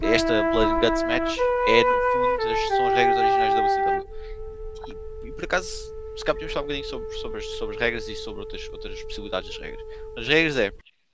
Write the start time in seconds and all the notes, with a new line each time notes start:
0.01 E4
1.36 B4
2.37 A4
2.69 G4
4.01 A4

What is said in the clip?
esta Blood and Guts match é, no fundo, as, são as regras originais da WCW. E, e por acaso, se calhar podíamos falar um bocadinho sobre, sobre, as, sobre as regras e sobre outras, outras possibilidades das regras. As regras é,